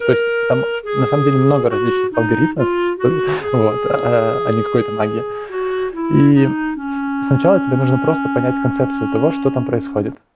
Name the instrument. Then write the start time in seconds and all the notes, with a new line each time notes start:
clarinet
0.00 A#4
0.83 G#4
1.67 F#4
2.10 D#4
2.56 F4
2.97 F#4
3.39 G#4
5.49 F#4
5.92 E4
6.33 D#4
6.75 C#4